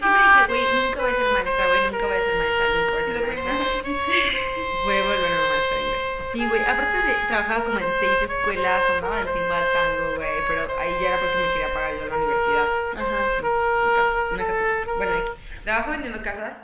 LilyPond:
\new Staff \with { instrumentName = "oboe" } { \time 4/4 \tempo 4 = 125 g'4 c''4 b'4 c''4 | ais'2. c''4 | cis''4 c''2.~ | c''4~ c''16 gis'2~ gis'8 ais'16~ |
ais'16 c''4 cis''8 c''4 ais'8 c''8.~ | c''4~ c''16 cis''4 c''4.~ c''16~ | c''4~ c''16 ais'4.~ ais'16 c''4 | ais'2 a'4 ais'4 | }